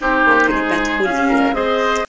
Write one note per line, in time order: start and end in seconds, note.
0.00 0.24 C4
0.00 1.03 D#4
0.00 0.50 G4
0.00 1.03 C5
0.24 0.50 A#3
0.50 1.02 G#3
0.50 1.27 G#4
1.03 1.52 C#4
1.03 1.53 C#4
1.03 1.54 F5
1.29 1.54 A#4
1.52 2.03 C4
1.52 2.04 G#4
1.52 2.05 C5
1.52 2.05 D#5